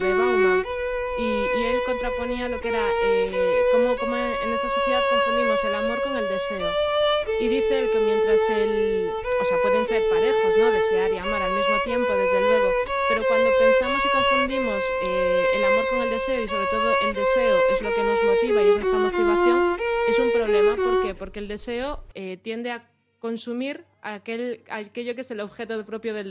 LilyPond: \new Staff \with { instrumentName = "violin" } { \time 4/4 \tempo 4 = 91 fis'4 b'2. | ais'4 b'4 cis''2~ | cis''2 d''4 a'4~ | a'2 b'4 a'4~ |
a'4 cis''4 b'4. cis''8 | c''4 cis''4 c''2~ | c''4 cis''4 c''4 ais'4 | gis'8 fis'8 f'4 ais'4 gis'8 fis'8 | }